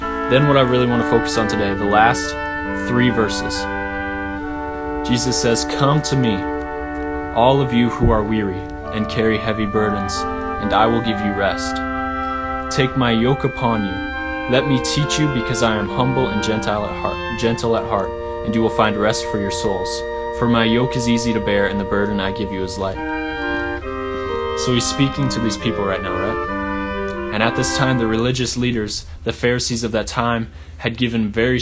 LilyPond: <<
  \new Staff \with { instrumentName = "oboe" } { \time 4/4 \tempo 4 = 68 a'2. b'4~ | b'4 a'2.~ | a'2 d''2~ | d''4 e''2 g''4~ |
g''4 f''4 g''4 a''4 | ais''1~ | ais''2 g''4 dis''4~ | dis''4 d''2 c''4 | }
  \new Staff \with { instrumentName = "oboe" } { \time 4/4 e'4 fis'8 g'8 a'4. g'16 fis'16 | g'4 fis'2.~ | fis'2. g'4~ | g'1 |
c''2 ais'4 c''4 | d''1~ | d''2 ais'4 c''4~ | c''4. b'16 a'16 b'4 g'4 | }
  \new Staff \with { instrumentName = "clarinet" } { \time 4/4 cis'4 d'2.~ | d'1~ | d'2 a4 b8 c'8 | d'8 b8 c'2~ c'8 d'8 |
dis'4 f'4. e'8 f'4~ | f'1~ | f'2 dis'8 f'8 g'4 | c'8 dis'8 gis'8 f'8 d'8 g'16 f'16 e'4 | }
  \new Staff \with { instrumentName = "bassoon" } { \time 4/4 a4 d8 e8 fis8 d8 g4 | g,4 d2.~ | d2. g8 a8 | b8 g8 c'2.~ |
c'8 ais8 a4 g4 f4 | ais1~ | ais2 dis'8 d'8 c'8 ais8 | gis8 g8 f8 d8 g4 c4 | }
>>